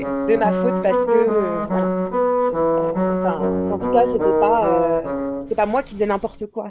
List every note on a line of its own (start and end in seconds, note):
0.00 0.42 C#3
0.43 0.85 F#3
0.89 1.06 B3
1.06 1.26 A#3
1.26 1.68 G#3
1.68 2.10 F#3
2.10 2.52 B3
2.52 2.94 E3
2.94 3.36 F#3
3.38 3.79 F#2
3.79 4.18 B2
4.18 4.60 D#3
4.60 5.02 E3
5.03 5.45 C#3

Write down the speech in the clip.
de ma faute parce que, voilà, euh, enfin, qu'en tout cas, c'était pas, euh, c'était pas moi qui faisais n'importe quoi.